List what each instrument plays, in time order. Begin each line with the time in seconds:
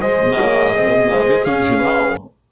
0.00 double bass G#3, viola G#4, horn C5, trumpet D#5
0.37 double bass A#3, horn C#5
0.75 double bass C4, horn D#5
1.11 double bass G#3, horn C5
1.43 double bass C#4, horn C#5, trumpet F5
1.78 horn B4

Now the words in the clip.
na, na letra original